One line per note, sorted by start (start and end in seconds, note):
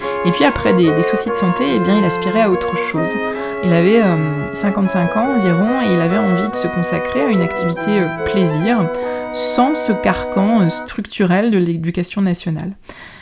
0.00 0.39 C#4
0.00 0.83 F4
0.00 0.42 G#4
0.00 0.82 C#5
0.39 0.81 A#3
0.39 0.83 A#4
0.82 1.25 A3
0.82 1.27 F#4
0.82 1.25 C5
0.82 1.24 D#5
1.25 1.67 A#3
1.25 2.93 F4
1.25 1.69 A#4
1.25 1.67 C#5
1.67 2.50 F3
1.67 2.53 A4
1.67 2.51 C5
2.50 2.92 A#3
2.50 2.95 A#4
2.50 2.93 C#5
2.93 3.35 C4
2.93 3.35 D#4
2.93 4.82 G#4
2.93 3.34 D#5
3.34 4.17 C#4
3.34 4.83 C#4
3.34 4.81 E5
4.17 4.59 C#3
4.61 5.03 C#4
4.82 5.25 E4
4.82 5.66 C#5
4.82 5.23 G#5
5.04 5.24 B3
5.23 5.66 A#3
5.23 7.35 F#4
5.23 5.65 F#5
5.65 6.08 B3
5.65 6.07 B4
5.65 6.07 D#5
6.07 6.50 A#3
6.07 6.49 C#5
6.07 6.50 E5
6.50 7.13 B3
6.50 8.17 B4
6.50 7.31 D#5
7.14 7.35 A3
7.31 7.56 G3
7.31 7.76 B3
7.31 7.73 E5
7.57 7.77 F#3
7.75 8.17 E3
7.75 9.02 E4
7.75 8.17 G5
8.17 8.59 A3
8.17 8.59 C5
8.17 8.38 F#5
8.40 8.49 G5
8.49 8.60 A5
8.59 10.88 B3
8.59 10.88 B4
8.59 8.80 G5
8.80 10.88 F#5
9.04 10.88 D#4